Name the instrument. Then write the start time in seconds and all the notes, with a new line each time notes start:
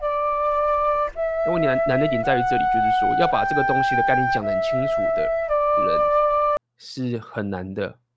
flute
0.00 D5
1.15 E5
2.23 F#5
3.31 G5
4.41 E5
5.48 D5